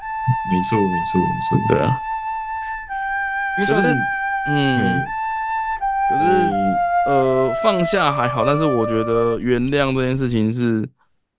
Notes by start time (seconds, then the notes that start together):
0.00 A5
2.88 G5
5.05 A5
5.80 G5
6.51 F5
7.23 E5
7.94 D5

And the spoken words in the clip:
没错，没错，没错，对啊。可是，嗯，可是，呃，放下还好，但是我觉得原谅这件事情是